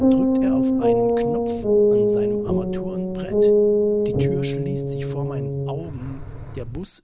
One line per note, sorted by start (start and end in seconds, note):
0.00 0.80 C4
0.80 1.63 A#3
1.63 2.46 G#3
2.48 3.30 F#3
3.30 4.14 G#3
4.14 5.81 C#3